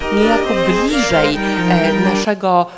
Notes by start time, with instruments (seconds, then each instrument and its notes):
0.00 cello D#4, viola G4, violin A#4 D#5
0.22 cello D4
0.43 cello C4, violin C5
0.67 viola G#4
0.89 cello A#3, viola A#4, violin D5 F5
1.11 cello G#3, violin C5
1.32 cello G3, viola D#4, violin A#4 G5
1.56 cello F3
1.80 cello G3
2.03 viola D4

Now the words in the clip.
niejako bliżej e, naszego